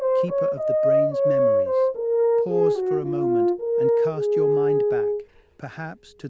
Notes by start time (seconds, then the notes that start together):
0.00 C5
0.28 C#5
0.57 D#5
1.11 C#5
1.65 C5
1.95 A#4
2.48 G#4
2.75 F#4
3.03 F4
3.59 A#4
4.14 G#4